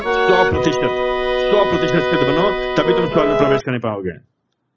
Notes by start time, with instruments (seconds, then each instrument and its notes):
0.00 bassoon A#3, horn F#4, oboe C#5, clarinet F#5
0.52 bassoon B3, oboe B4, clarinet D#5
2.83 bassoon A#3
3.09 bassoon G#3, horn G#4, clarinet E5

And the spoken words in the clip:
सौ प्रतिशत। सौ प्रतिशत सिद्ध बनो, तभी तुम स्वर्ग में प्रवेश करने पाओगे।